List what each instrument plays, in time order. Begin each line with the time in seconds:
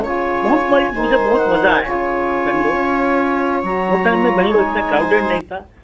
0.00 bassoon C#3, saxophone F4, viola C#5, clarinet G#5
0.93 bassoon D#3, saxophone D#4, viola C5
1.37 clarinet F#5
1.81 bassoon C#3, saxophone F4, viola C#5, clarinet G#5
2.72 bassoon C#4
3.62 bassoon F#3, saxophone F#4, clarinet A#5
4.06 saxophone F4
4.48 bassoon G#3, saxophone D#4, clarinet G#5
4.96 viola C5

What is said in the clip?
बहुत मुझे बहुत मज़ा आया बेंगलोर। वो टाइम में बेंगलोर इतना क्राउडेड नहीं था।